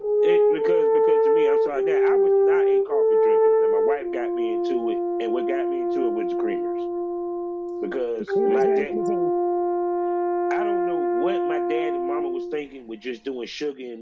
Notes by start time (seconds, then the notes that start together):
0.00 G#4
0.57 A4
1.74 G4
2.87 A4
4.00 F4
8.27 G4
8.88 F4